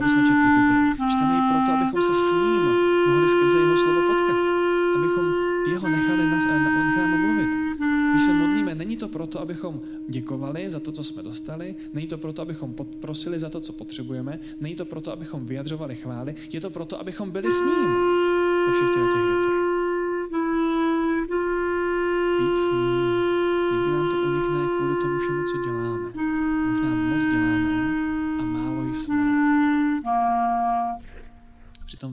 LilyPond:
\new Staff \with { instrumentName = "clarinet" } { \time 4/4 \tempo 4 = 62 d'4 c'4 f'2~ | f'2 dis'2 | d'4 dis'2.~ | dis'1~ |
dis'2 f'2~ | f'4 e'4 f'2~ | f'2. dis'4~ | dis'2 d'4 ais4 | }